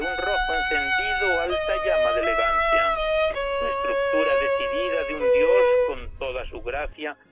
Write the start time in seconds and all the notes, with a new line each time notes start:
0.00 F#5
1.48 D#5
2.22 E5
2.96 D#5
3.34 C#5
5.19 B4